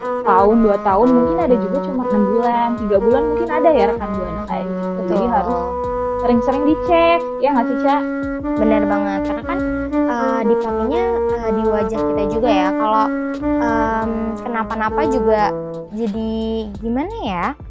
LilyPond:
\new Staff \with { instrumentName = "bassoon" } { \time 4/4 \tempo 4 = 121 b8 ais8 gis4 e4 fis4 | b4 gis4 ais4 b8 ais8 | gis4 fis2 b4~ | b2. cis'4~ |
cis'4 d'2 cis'4 | d'8 c'8 ais8 a8 ais4 a4 | d4 d'4 cis'4 d'4 | gis2 a4 e4 | }